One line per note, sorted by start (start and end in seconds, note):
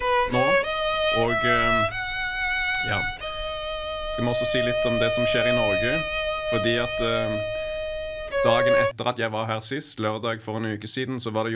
0.00 0.29 B4
0.32 0.63 C#5
0.63 1.27 D#5
1.27 1.91 E5
1.91 3.18 F#5
3.20 8.30 D#5
8.31 8.91 C#5